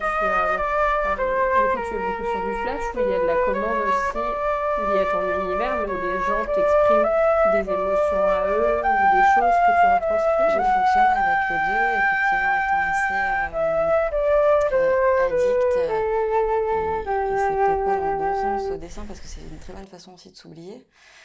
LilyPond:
\new Staff \with { instrumentName = "flute" } { \time 4/4 \tempo 4 = 102 dis''4 d''4 c''4 ais'4~ | ais'4 b'4 cis''4 d''4~ | d''2 cis''4 d''4 | e''4 d''2 g''4 |
f''4 e''4 fis''4 g''4~ | g''2. e''4 | d''4 c''4 b'4 a'4~ | a'4 g'2. | }